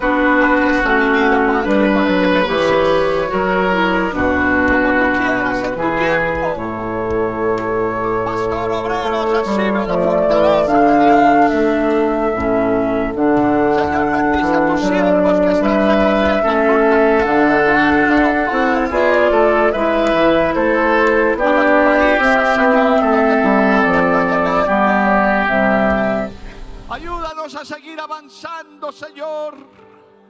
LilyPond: <<
  \new Staff \with { instrumentName = "flute" } { \time 4/4 \tempo 4 = 73 b'4 fis'4 b'4 cis''4~ | cis''4 b'2. | cis''1 | d''4 f''4 e''2 |
fis''2 d''4 e''4~ | e''4 fis''2 d''4 | e''4 c''4 d''4 e''4~ | e''4 d''2 e''4 | }
  \new Staff \with { instrumentName = "oboe" } { \time 4/4 fis'2 b'2 | ais'4 fis'2 gis'4 | a'1~ | a'1~ |
a'2. b'4 | a'2. gis'8 a'8 | b'4 a'4 g'2 | a'2 g'2 | }
  \new Staff \with { instrumentName = "clarinet" } { \time 4/4 d'4 cis'4 d'4 g'4 | fis'8 e'8 d'2 e'4~ | e'1 | a4 d'2 cis'4 |
d'1 | cis'4 d'4. e'8 f'4 | e'2 d'4 c'4~ | c'2 b4 g4 | }
  \new Staff \with { instrumentName = "bassoon" } { \time 4/4 b4 a4 g8 fis8 e4 | fis4 b,2 e4 | a,2. a8 g8 | f8 e8 d4 a4 a,4 |
d4. e8 fis4 g4 | a4 d4 d'8 c'8 b8 a8 | gis8 e8 a4 b4 c'8 b8 | a8 g8 f4 g4 c4 | }
>>